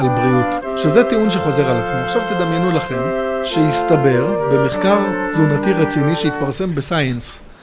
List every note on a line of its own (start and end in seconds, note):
0.00 0.61 B3
0.00 0.62 D4
0.00 0.60 D5
0.00 0.30 G5
0.31 0.61 F5
0.60 1.22 C4
0.60 1.20 G4
0.60 4.39 C5
0.60 1.22 E5
1.20 2.88 F3
1.20 2.87 A4
1.20 2.89 F5
2.88 3.49 C4
2.88 3.49 G4
2.88 3.51 E5
3.49 4.09 A3
3.49 4.39 F4
3.49 4.12 F5
4.09 4.70 A#3
4.09 5.02 D5
4.39 4.69 G4
4.39 4.69 A#4
4.71 5.31 F#3
4.71 6.53 D4
4.71 5.61 A4
5.02 5.33 C5
5.31 5.92 G3
5.31 5.95 A#4
5.61 6.22 G4
5.93 6.54 D3
5.93 6.55 A4
6.23 6.53 F#4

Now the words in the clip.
על בריאות, שזה טיעון שחוזר על עצמו. עכשיו תדמיינו לכם שהסתבר במחקר תזונתי רציני שהתפרסם בסייאנס,